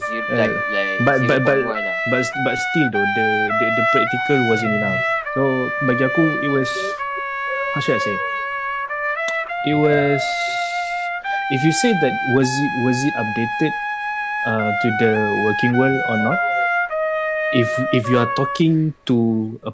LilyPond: \new Staff \with { instrumentName = "trumpet" } { \time 4/4 \tempo 4 = 103 d''2. e''4 | fis''4 g''4 e''4 fis''4 | e''4 d''2. | cis''2.~ cis''16 d''8 e''16~ |
e''16 f''2. g''8.~ | g''4~ g''16 gis''2~ gis''8.~ | gis''4 f''8 fis''8 gis''4 fis''4 | f''4 dis''2 cis''4 | }